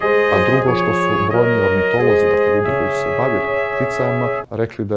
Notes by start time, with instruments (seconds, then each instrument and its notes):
0.00 tuba G#3, trombone G#4, horn C5, trumpet D#5
0.32 tuba F#3
0.66 tuba F3, trumpet C#5, horn C#5
1.30 tuba F#3, trombone A#4, trumpet D#5
1.98 tuba G#3, trombone G#4, horn C5
2.64 tuba C#3, horn C#5, trumpet E5
3.34 tuba C#4